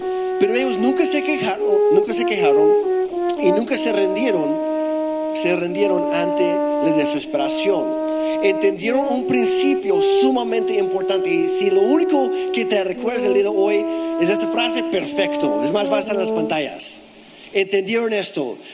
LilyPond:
\new Staff \with { instrumentName = "horn" } { \time 4/4 \tempo 4 = 116 fis'2. gis'4 | f'8 gis'4 fis'8 f'8 d'8 dis'4~ | dis'2. d'4~ | d'2 dis'2~ |
dis'4 cis'8. fis'4~ fis'16 g'4 | fis'1~ | fis'4 b4 e'2~ | e'4 d'4. cis'8 a4 | }